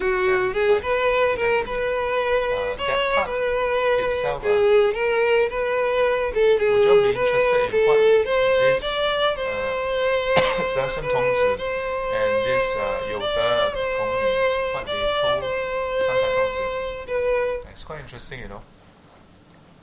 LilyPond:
\new Staff \with { instrumentName = "violin" } { \time 4/4 \tempo 4 = 109 fis'4 gis'8 b'4 ais'8 b'4~ | b'4 cis''4 b'2 | gis'4 ais'4 b'4. a'8 | gis'4 b'4 a'4 c''4 |
d''4 c''2. | b'4 c''2. | d''4 c''2 d''4 | c''2. b'4 | }